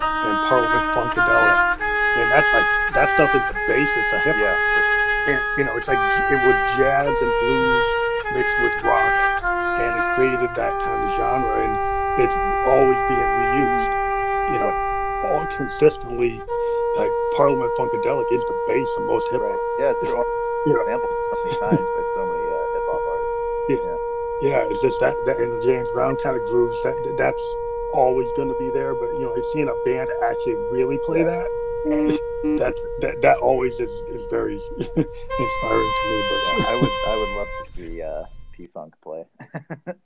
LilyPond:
\new Staff \with { instrumentName = "oboe" } { \time 4/4 \tempo 4 = 51 dis'4 f'8 gis'4 g'8 gis'4~ | gis'4 g'4 ais'4 gis'8 g'8 | f'4 g'2.~ | g'2 ais'2~ |
ais'1~ | ais'1~ | ais'1~ | ais'2 c''2 | }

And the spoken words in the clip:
and Parliament Funkadelic, and that's like that stuff is the basis of hip hop. Yeah, and you know, it's like it was jazz and blues mixed with rock, and it created that kind of genre, and it's always being reused. mm You know, all consistently. Like Parliament Funkadelic is the base of most hip hop. Right. Yeah, it's yeah. sampled so many times by so many uh, hip hop artists. Yeah. yeah. yeah, It's just that, that and James Brown kind of grooves that that's always going to be there. But you know, seeing a band actually really play yeah. that. Mm-hmm. That that that always is is very inspiring to me. But yeah, I would I would love to see uh, P Funk play.